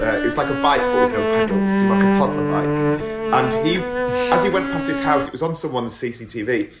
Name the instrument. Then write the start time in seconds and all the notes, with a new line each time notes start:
cello
0.00 D4
0.39 C#4
0.75 B3
1.10 A3
1.50 G3
2.25 D3
2.99 A3
3.77 B3
4.51 C#4